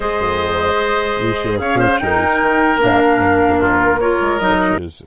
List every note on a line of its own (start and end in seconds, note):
0.00 1.59 G#3
0.00 2.00 G#4
0.00 1.58 C5
0.00 1.58 D#5
1.58 1.99 C#4
1.58 1.79 C#5
1.58 1.98 F5
1.79 1.99 C5
1.98 2.40 D#4
1.98 2.79 D#4
1.98 3.59 A#4
1.98 2.78 G5
2.41 2.76 D#3
2.76 4.16 A#3
2.76 3.99 D4
2.76 3.60 F5
3.59 3.99 F4
3.59 4.00 A#4
4.00 4.40 F4
4.00 4.78 A#4
4.00 4.39 C#5
4.21 4.40 G#3
4.39 4.78 F#3
4.39 4.78 D#4
4.39 4.78 D#5